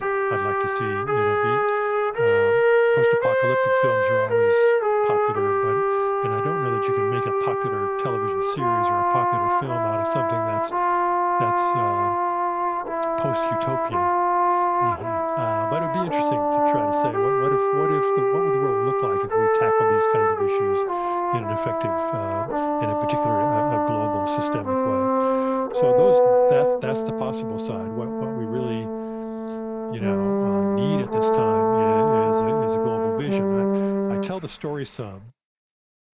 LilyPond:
\new Staff \with { instrumentName = "trombone" } { \time 4/4 \tempo 4 = 56 g'4 gis'4 ais'4 c''4 | ais'8 gis'8 g'2. | f'4 e'4 f'2 | e'4 f'4 e'4 d'4 |
g'2 a'4 g'8 f'8 | e'4 d'2 c'4 | b4 a2. | g4 a2 g4 | }